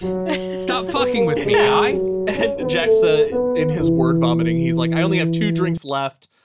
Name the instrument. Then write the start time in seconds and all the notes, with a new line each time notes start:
tuba
0.01 F#3
0.95 B3
1.15 A#3
1.44 G#3
1.89 F#3
2.34 C#4
2.60 B3
2.83 A3
3.31 B3
3.79 E3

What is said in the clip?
stop fucking with me, Yeah. guy. And Jack's uh, in his word vomiting. He's like, I only have two drinks left.